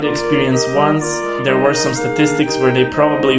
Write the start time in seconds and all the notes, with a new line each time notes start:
0.00 A#3 F4 A#4 D5
0.48 D#3 G4 D#5
0.73 G3
0.98 A#3 F4 D5
1.22 G#3
1.45 G3 D#4 D#5
1.69 D#3
1.95 A#3 G#4 F5
2.20 D4
2.42 D#3 D#4 G4 G5
2.91 G#3 C5 D#5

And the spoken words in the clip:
the experience once. There were some statistics where they probably